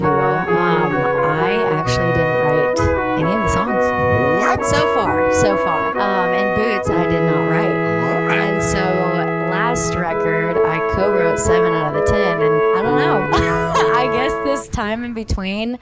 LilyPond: <<
  \new Staff \with { instrumentName = "trumpet" } { \time 4/4 \tempo 4 = 131 cis''1 | dis''2 b'4 cis''4 | dis''2 cis''4 b'4 | cis''4 dis''2 e''4~ |
e''1~ | e''2 b'4 cis''4 | b'4 cis''4 d''4 cis''4 | b'2 cis''2 | }
  \new Staff \with { instrumentName = "horn" } { \time 4/4 ais'4 gis'8 ais'8 b'4 ais'4 | b'2.~ b'8 ais'8 | b'2 ais'4 b'4~ | b'8 ais'8 b'2.~ |
b'1~ | b'2. a'4 | b'4 a'4 b'4 a'4~ | a'4 gis'4 a'2 | }
  \new Staff \with { instrumentName = "trombone" } { \time 4/4 fis'4 gis'4 fis'8 f'8 fis'4~ | fis'2 gis'8 fis'8 e'4 | fis'2 e'4 fis'4 | e'4 fis'2 gis'4~ |
gis'1~ | gis'2 e'2~ | e'1 | fis'4 e'2. | }
  \new Staff \with { instrumentName = "tuba" } { \time 4/4 fis4 f4 cis4 fis4 | b,4 b4 e'8 dis'8 cis'4 | b2 cis'4 dis'4 | cis'4 b2 e4~ |
e1~ | e2 gis4 a4 | gis4 a4 gis4 a4 | d4 e4 a2 | }
>>